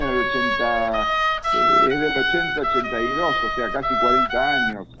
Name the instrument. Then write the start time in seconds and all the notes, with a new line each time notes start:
oboe
0.00 C#5
0.92 D#5
1.43 E5
1.89 F#5
2.62 E5
2.83 D#5
3.82 E5
4.29 F#5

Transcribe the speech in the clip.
en el 80, eh, es del 80, 82, o sea, casi 40 años.